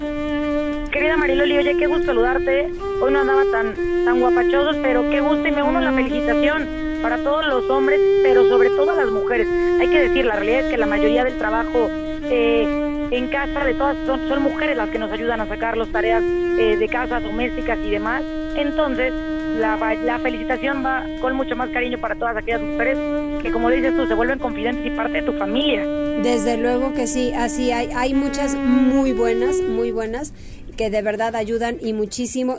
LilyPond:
\new Staff \with { instrumentName = "viola" } { \time 4/4 \tempo 4 = 64 d'4 f'2 g'4 | f'4 d'4 c'8 d'8 dis'4 | g'2 f'4 dis'8 d'8 | dis'4 d'4 dis'2~ |
dis'4 f'4 dis'2~ | dis'1 | d'4 e'4 d'2~ | d'2 cis'4 fis'4 | }